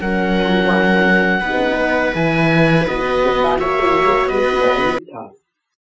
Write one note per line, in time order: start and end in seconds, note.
0.00 1.41 F#3
0.00 1.42 C#4
0.00 1.40 A#4
0.00 2.15 F#5
1.40 2.12 B3
1.40 2.12 D#4
1.40 3.54 B4
2.12 2.86 E3
2.12 2.84 E4
2.12 2.86 G#5
2.85 3.58 B3
2.85 4.99 F#4
2.85 3.58 D#5
3.58 4.25 A#3
3.58 4.29 C#5
3.58 4.27 E5
4.25 4.97 B3
4.25 4.99 B4
4.25 4.99 D#5